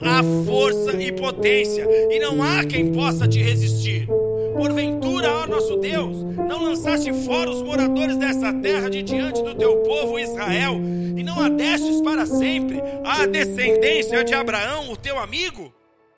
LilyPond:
\new Staff \with { instrumentName = "tuba" } { \time 4/4 \tempo 4 = 132 e4 gis4 fis4 gis4 | a4 d4 e4 a,4~ | a,4 a4 d'4 c'8 ais8 | a8 g8 f4 f'8 e'8 d'8 c'8 |
b4 c'2 g4 | c'8 ais8 a4 ais4 f4~ | f4 d'4 dis'4 c'4 | cis'4 g4 a4 ais4 | }